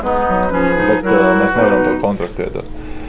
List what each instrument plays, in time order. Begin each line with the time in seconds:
0.00 bassoon G#3, clarinet B3, oboe D#4, flute B4
0.28 bassoon F#3
0.49 bassoon F3, clarinet C#4, oboe G#4
0.76 clarinet D#4
1.01 bassoon F#3, clarinet E4, oboe F#4, flute A#4
1.52 bassoon B2, clarinet D#4, flute B4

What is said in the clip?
bet uh, mēs nevaram tev kontraktu iedot.